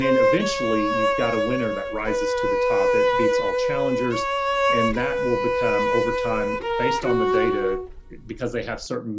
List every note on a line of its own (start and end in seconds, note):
0.00 0.39 C5
0.39 2.05 C#5
2.05 4.10 B4
4.10 4.93 C#5
4.95 6.60 B4
6.61 7.03 A#4
7.03 7.86 F#4